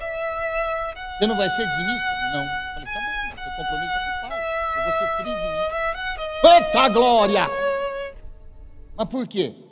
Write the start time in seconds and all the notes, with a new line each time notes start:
0.00 E5
0.95 F#5
2.84 G#5
3.36 F#5
4.29 E5
5.24 D#5
5.71 E5
5.94 F#5
6.17 D#5
7.18 C#5